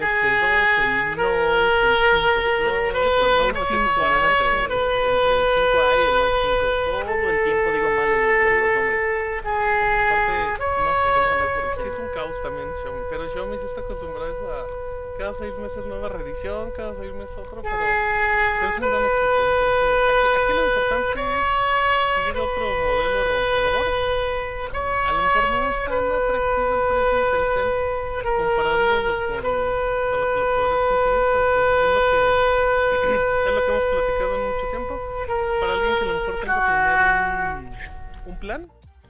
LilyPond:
\new Staff \with { instrumentName = "oboe" } { \time 4/4 \tempo 4 = 51 gis'4 ais'4. b'8 cis''4 | b'2 a'2 | gis'4 cis''4 b'2~ | b'2. gis'4 |
b'2 cis''4 b'4~ | b'4 cis''4 b'2 | ais'4 b'2.~ | b'2 ais'4 fis'4 | }